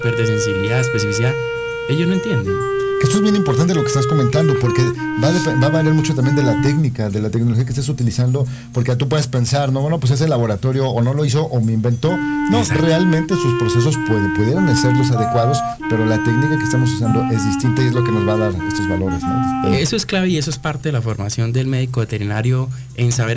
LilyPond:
\new Staff \with { instrumentName = "clarinet" } { \time 4/4 \tempo 4 = 97 ais'1 | g'2 gis'4 g'8 f'8 | dis'2 d'4 ais4~ | ais1~ |
ais2.~ ais8 d'8~ | d'8 dis'4 f'4 dis'4 d'8~ | d'8 ais4 dis'2 c'8 | cis'8 dis'8 f'4 dis'8. cis'16 c'4 | }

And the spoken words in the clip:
pierde sensibilidad, especificidad. Ellos no entienden. Esto es bien importante lo que estás comentando, porque va a, va a variar mucho también de la técnica, de la tecnología que estés utilizando, porque tú puedes pensar, no, bueno, pues ese laboratorio o no lo hizo o me inventó. No, realmente sus procesos puede, pudieran ser los adecuados, pero la técnica que estamos usando es distinta y es lo que nos va a dar estos valores. ¿no? Eso es clave y eso es parte de la formación del médico veterinario en saber